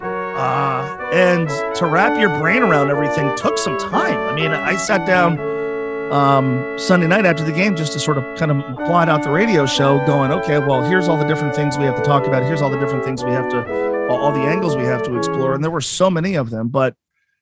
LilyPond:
<<
  \new Staff \with { instrumentName = "trumpet" } { \time 4/4 \tempo 4 = 123 cis''2 d''4 e''8 fis''16 g''16 | fis''4 e''4 d''4 cis''4 | d''4 e''4 fis''4 e''4~ | e''1~ |
e''2 fis''2 | g''2 fis''2~ | fis''4 e''2 d''4 | e''8 d''8 cis''4 d''4 cis''4 | }
  \new Staff \with { instrumentName = "horn" } { \time 4/4 ais'2 b'4 a'4~ | a'4. g'8 f'8 g'8 a'4~ | a'1~ | a'1~ |
a'1 | b'4 a'2. | b'2 a'8 g'8 fis'4 | e'2 a'4 gis'4 | }
  \new Staff \with { instrumentName = "trombone" } { \time 4/4 fis'2. e'4 | d'4 cis'4 d'4 e'4 | a4 cis'4 d'4 cis'4~ | cis'1~ |
cis'2 d'2~ | d'4 e'4 d'2~ | d'2 cis'4 d'4 | b4 a2 cis'4 | }
  \new Staff \with { instrumentName = "tuba" } { \time 4/4 fis2 b4 cis'4 | d'4 a4 ais4 a8 g8 | fis4 g8 fis8 e8 d8 a4~ | a1~ |
a2 d'4 cis'4 | b4 cis'4 d'4. cis'8 | b8 a8 g4 a4 b4 | gis4 a8 gis8 fis4 e4 | }
>>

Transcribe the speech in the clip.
Uh, and to wrap your brain around everything took some time. I mean, I sat down um, Sunday night after the game just to sort of kind of plot out the radio show, going, okay, well, here's all the different things we have to talk about. Here's all the different things we have to, all, the angles we have to explore. And there were so many of them, but